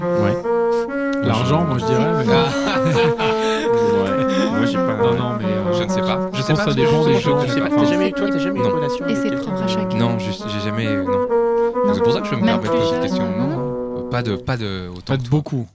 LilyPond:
\new Staff \with { instrumentName = "bassoon" } { \time 4/4 \tempo 4 = 133 f4 ais4 cis'4 gis4 | a4 ais8 cis'8 c'8 ais8 a4 | ais4 c'4 cis'8 c'8 ais8 gis8 | fis8 f8 fis4 gis4 ais4 |
b8 cis'8 d'4 cis'4 b4 | cis'4 fis2 gis4 | cis'8 b8 ais4 b8 ais8 gis8 fis8 | e4 fis4 b,2 | }